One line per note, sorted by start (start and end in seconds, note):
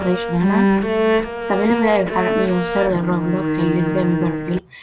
0.00 0.40 A#3
0.41 0.82 G3
0.82 1.23 A3
1.23 2.06 A#3
2.09 2.48 A3
2.48 2.90 A#3
2.91 4.58 D#3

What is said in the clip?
Rey Solana. También les voy a dejar mi user de Roblox, el link de mi perfil,